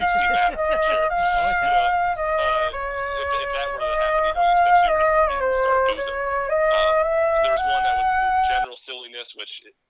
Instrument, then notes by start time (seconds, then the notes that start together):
flute
0.00 F5
0.55 D#5
1.09 F5
2.15 D#5
2.72 C#5
3.78 D#5
4.34 F5
4.87 D#5
5.27 C#5
5.40 C5
5.96 C#5
6.49 D#5
7.03 E5
7.56 F#5